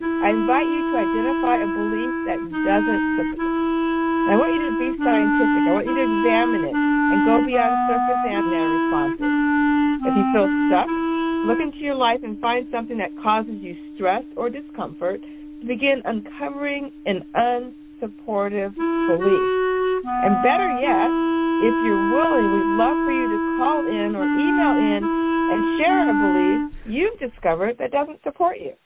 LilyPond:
\new Staff \with { instrumentName = "clarinet" } { \time 4/4 \tempo 4 = 72 e'2. dis'4 | e'2 d'4 e'4 | d'4 b4 e'4 d'4 | c'8 d'8 e'4 d'2~ |
d'1~ | d'2~ d'8 e'8 fis'4 | b4 e'2.~ | e'4 d'4 e'4 d'4 | }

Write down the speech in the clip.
I invite you to identify a belief that doesn't support. I want you to be scientific. I want you to examine it and go beyond surface and their responses. If you feel stuck, look into your life and find something that causes you stress or discomfort to begin uncovering an unsupportive belief. And better yet, if you're willing, we'd love for you to call in or email in and share a belief you've discovered that doesn't support you.